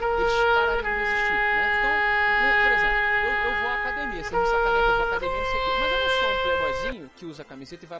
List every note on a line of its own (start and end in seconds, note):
0.00 0.83 A#4
0.83 4.31 G#4
4.32 5.19 A#4
5.21 6.92 C5